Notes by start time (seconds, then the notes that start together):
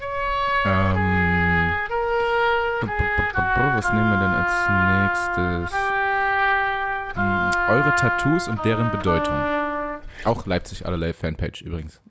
0.00 C#5
0.94 G#4
1.89 A#4
2.87 G#4
3.33 F#4
3.82 F4
5.70 G4
7.15 F4
8.55 D#4
9.06 D4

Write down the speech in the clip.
Ähm, was nehmen wir denn als nächstes? Hm, eure Tattoos und deren Bedeutung. Auch Leipzig allerlei Fanpage übrigens.